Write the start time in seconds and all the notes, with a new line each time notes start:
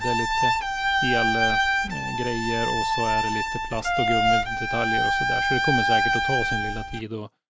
0.00 A5
0.61 G5
1.90 A5
3.84 F5
4.45 G5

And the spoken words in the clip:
Det är lite el eh, grejer och så är det lite plast och gummidetaljer och sådär. Så det kommer säkert att ta sin lilla tid och,